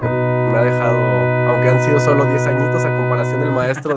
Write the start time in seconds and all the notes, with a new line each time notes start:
0.00 B2 D#4 F#4 B4